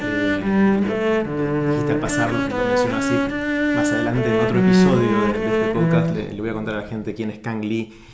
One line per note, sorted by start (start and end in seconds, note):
0.00 0.41 D4
0.42 0.83 G3
0.88 1.25 A3
1.25 2.07 D3
2.08 2.29 D4
2.30 2.50 C#4
2.50 2.90 B3
2.90 3.29 C#4
3.29 4.11 D4
4.15 4.53 A3
4.53 4.93 F#3
4.93 5.34 G#3
5.34 5.75 A3
5.76 6.17 E3